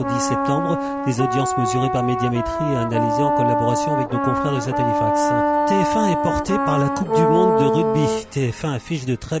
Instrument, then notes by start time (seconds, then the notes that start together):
trombone
0.00 C#4
1.17 F#4
2.34 E4
2.91 D4
4.10 C#4
4.70 D4
6.46 C#4
7.06 A3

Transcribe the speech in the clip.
au 10 septembre, des audiences mesurées par médiamétrie et analysées en collaboration avec nos confrères de Satellifax. TF1 est porté par la Coupe du Monde de rugby. TF1 affiche de très